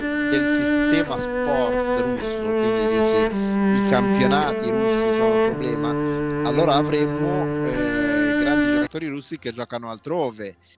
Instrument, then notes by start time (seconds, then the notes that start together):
cello
0.00 D4
1.06 B3
2.20 A3
3.30 G3
4.44 A3
5.52 D3
7.75 D4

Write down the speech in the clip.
del sistema sport russo, quindi dici i campionati russi sono il problema, allora avremmo eh, grandi giocatori russi che giocano altrove